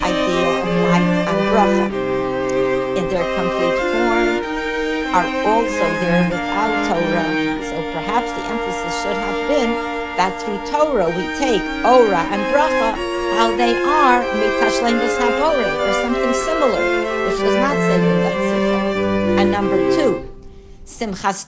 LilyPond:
<<
  \new Staff \with { instrumentName = "violin" } { \time 4/4 \tempo 4 = 95 dis''4 d''2 c''4~ | c''4 dis''4 f''4 g''4~ | g''4 gis''4 f''4 g''4 | f''1~ |
f''4. g''2 gis''8~ | gis''8 ais''4 gis''4 g''4 f''8~ | f''8 g''8 f''8 e''4 f''8 e''8 d''8 | e''8 d''2~ d''8 c''4 | }
  \new Staff \with { instrumentName = "violin" } { \time 4/4 d''8 c''4. b'4 g'4~ | g'4 c''4. ais'4. | c''2 ais'2~ | ais'1~ |
ais'2.~ ais'8 c''8~ | c''8 cis''4 c''2~ c''8~ | c''8 d''4 c''2 b'8 | c''2 b'4 g'4 | }
  \new Staff \with { instrumentName = "viola" } { \time 4/4 dis'8 g'8 gis'8 d'8 g'8 f'8 dis'4~ | dis'4 g'4 f'4 dis'4~ | dis'2 d'4 dis'4 | d'1~ |
d'4. dis'2~ dis'8~ | dis'8 f'2 g'4 gis'8~ | gis'8 g'2 f'8 g'4 | a'4 g'4. f'8 e'4 | }
  \new Staff \with { instrumentName = "cello" } { \time 4/4 c'4 f4 g4 c4~ | c4 c'4 d'4 dis'4 | c'4 gis8 f8 ais8 gis8 g8 dis8 | ais1~ |
ais4. dis'4 cis'4 c'8~ | c'8 ais4 f'4 e'4 d'8 | c'8 b4 c'8 ais8 a4 g8 | f4 g4 g,4 c4 | }
>>